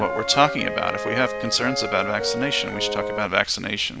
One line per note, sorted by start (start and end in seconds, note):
0.00 0.57 C#4
0.00 0.29 F4
0.00 0.56 C#5
0.00 0.57 F5
0.31 0.57 G4
0.56 1.57 G#3
0.56 2.14 G#4
0.56 1.56 C5
0.56 1.57 D#5
1.57 2.15 C#4
1.57 2.72 C#5
1.57 2.14 F5
2.14 2.71 A#3
2.14 2.72 A#4
2.14 3.27 F#5
2.71 3.27 G#3
2.71 3.27 D#4
2.71 3.27 C5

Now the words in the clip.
what we're talking about. If we have concerns about vaccination, we should talk about vaccination.